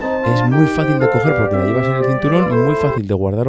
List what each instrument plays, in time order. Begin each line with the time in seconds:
0.00 tuba C4, trombone D#4, horn C5, trumpet A5
0.22 tuba D4, trombone F4
0.50 tuba D#4, trombone G4, horn A#4, trumpet G5
0.78 horn C5
0.99 tuba A3, trombone A4, trumpet F5
1.24 tuba B3, trombone G4, horn D5
1.52 tuba C4, trumpet E5
1.73 horn C5
1.99 tuba G3, trumpet D5
2.24 horn B4
2.38 trombone F4
2.49 tuba A3, trombone E4, trumpet C5
2.76 horn A4
2.87 horn G4